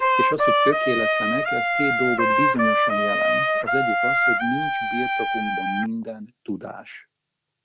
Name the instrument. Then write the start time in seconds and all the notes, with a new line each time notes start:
trumpet
0.00 C5
0.38 D5
0.72 D#5
1.45 F5
2.18 C5
2.58 D5
2.89 D#5
3.66 F5
4.39 G5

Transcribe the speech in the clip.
És az, hogy tökéletlenek, ez két dolgot bizonyosan jelent. Az egyik az, hogy nincs birtokunkban minden tudás.